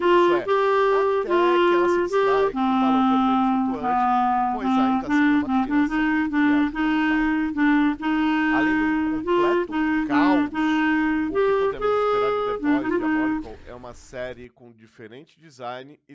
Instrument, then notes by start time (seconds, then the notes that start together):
clarinet
0.00 F4
0.45 G4
1.26 F4
2.09 G4
2.52 C4
3.80 B3
4.60 C4
5.06 D4
5.45 C4
5.67 D4
5.87 D#4
6.29 D4
6.72 D#4
7.53 D4
7.99 D#4
9.23 F4
9.68 D#4
10.06 D4
10.51 D#4
11.31 G4
11.78 G#4
12.59 D4
12.80 D#4
12.90 F4
12.98 D#4